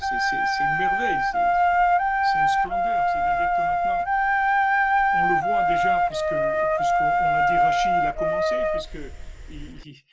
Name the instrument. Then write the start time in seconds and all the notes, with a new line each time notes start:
flute
0.00 G5
1.32 F5
1.98 G5
2.69 F5
4.05 G5
5.41 F5
6.10 D#5
6.77 F5
8.15 D#5